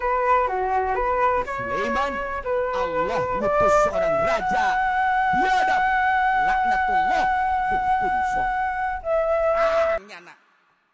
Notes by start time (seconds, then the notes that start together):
0.00 B4
0.47 F#4
0.95 B4
1.45 C#5
2.44 B4
3.41 D5
3.92 E5
4.38 F#5
9.02 E5